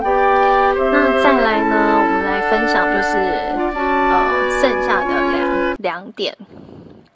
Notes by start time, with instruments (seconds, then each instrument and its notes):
0.00 bassoon B3, clarinet G4, oboe D5, flute G5
0.74 bassoon C4, oboe C5, flute E5
1.48 bassoon C#4, clarinet E4, oboe A4, flute A5
2.23 clarinet D4, bassoon D4, flute F#5
3.53 clarinet F4, oboe D5
3.73 bassoon C#4, clarinet F#4, flute A5
4.28 bassoon B3, flute G#5
4.99 bassoon C#4, clarinet F4, oboe C#5
5.38 oboe B4